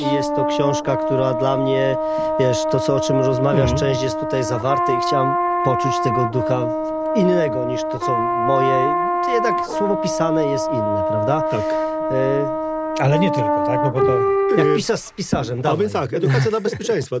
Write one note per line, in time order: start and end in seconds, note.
0.00 0.83 D4
0.83 4.64 D#4
4.64 6.31 F4
6.31 8.00 D#4
8.00 9.69 F4
9.70 13.08 D#4
13.08 13.92 D4
13.96 14.80 G4